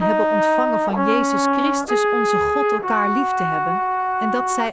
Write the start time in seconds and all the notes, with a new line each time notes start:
0.00 D#4
0.95 C#4
1.87 G#4
2.82 F#4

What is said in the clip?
hebben ontvangen van Jezus Christus onze God elkaar lief te hebben, en dat zij